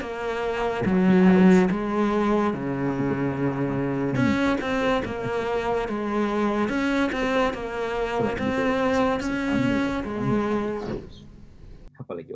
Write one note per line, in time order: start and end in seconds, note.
0.00 0.83 A#3
0.85 1.68 F#3
1.70 2.53 G#3
2.53 4.15 C#3
4.15 4.57 C#4
4.61 5.02 C4
5.05 5.88 A#3
5.88 6.69 G#3
6.69 7.10 C#4
7.12 7.53 C4
7.53 8.36 A#3
8.38 9.20 C4
9.20 10.03 C#4
10.04 10.87 G#3